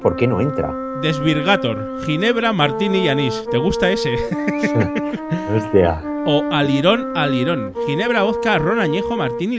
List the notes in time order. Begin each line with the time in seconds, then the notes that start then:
0.00 C4
2.58 A3
3.44 A#3
4.29 D4
5.14 D#4
6.01 D4
6.85 C4
7.74 A#3